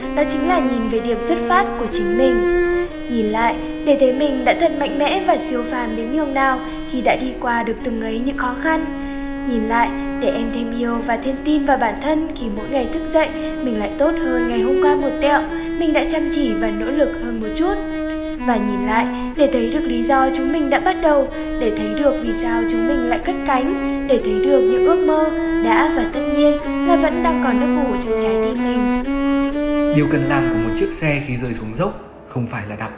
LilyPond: \new Staff \with { instrumentName = "viola" } { \time 4/4 \tempo 4 = 62 c'4 ais4 f'4 dis'4~ | dis'1 | cis'1~ | cis'4 dis'4. e'8 fis'8 dis'8 |
e'2 dis'4 b4 | e'2 dis'4 e'4 | cis'4 fis'4 e'4 d'8 cis'8 | b4 a8 b8 cis'8 d'8 e'4 | }